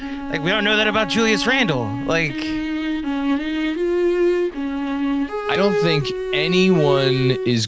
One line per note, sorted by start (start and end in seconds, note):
0.00 2.25 C#4
2.29 3.03 D#4
3.03 3.38 C#4
3.38 3.75 D#4
3.75 4.50 F4
4.54 5.28 C#4
5.28 6.00 G#4
6.00 7.50 F#4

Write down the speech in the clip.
Like we don't know that about Julius Randle. Like I don't think anyone is